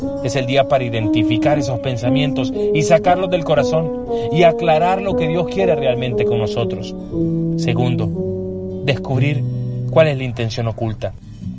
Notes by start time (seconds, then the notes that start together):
0.00 C#4
0.99 D#4
1.52 C#4
2.05 C4
2.53 G#3
3.04 C#4
3.55 B3
4.06 A#3
5.10 B3
5.59 A#3
6.10 G#3
6.60 F#3
7.11 E3
8.13 F#3
9.12 B2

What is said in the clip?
es el día para identificar esos pensamientos y sacarlos del corazón y aclarar lo que Dios quiere realmente con nosotros. Segundo, descubrir cuál es la intención oculta.